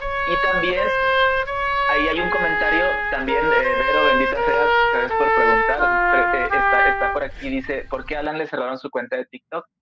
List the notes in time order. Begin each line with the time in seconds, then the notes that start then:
0.00 C#5
0.75 C5
1.46 C#5
2.16 G#4
3.27 A#4
3.63 C5
4.35 A#4
5.09 A4
5.77 F4
6.49 G4